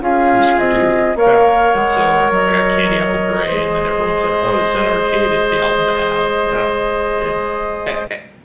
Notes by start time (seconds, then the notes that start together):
0.00 C#4 F4 G#4 F5
0.58 C4 D#5
1.15 A#3 A#4 C#5 F5
1.73 G#3 F#5
2.30 F#3 D#5
3.46 G#3 G#4 C5